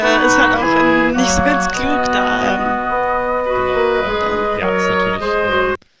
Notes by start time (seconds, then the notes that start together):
0.00 B3 D#4 F#4 B4
0.59 E3 E4 G#4
1.12 F#3 A#3 F#4 C#5
1.72 B2 B3 D#5
2.89 B3
3.45 F#4 B4
3.74 A#3
4.05 G#3 G#4
4.60 F#3 A#4 C#5
5.19 G#3 G#4 C5
5.48 F#4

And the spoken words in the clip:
äh, ist halt daher, auch in, nicht so ganz klug da. Ähm, genau. Ähm, ja, ist natürlich ähm,